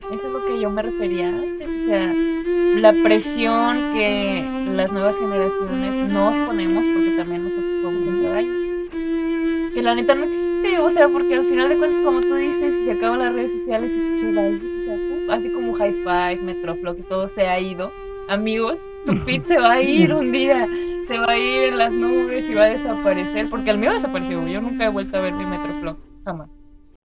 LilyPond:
\new Staff \with { instrumentName = "viola" } { \time 4/4 \tempo 4 = 74 g'4 f'4 e'4 f'8 e'8 | d'4 c'4 g'4 c'8 d'8 | e'4 f'2 e'4 | f'1~ |
f'4 e'4 f'2~ | f'4 g'2. | f'2 g'4 f'8 dis'8 | d'4 c'2 d'4 | }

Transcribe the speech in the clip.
Eso es lo que yo me refería antes. O sea, la presión que las nuevas generaciones nos ponemos, porque también nosotros podemos entrar ahí. Que la neta no existe, o sea, porque al final de cuentas, como tú dices, si se acaban las redes sociales, eso se va a ir, o sea, puf, así como High Five, Metroflog y todo se ha ido, amigos, su feed se va a ir un día, se va a ir en las nubes y va a desaparecer, porque el mío desapareció, yo nunca he vuelto a ver mi Metroflog, jamás.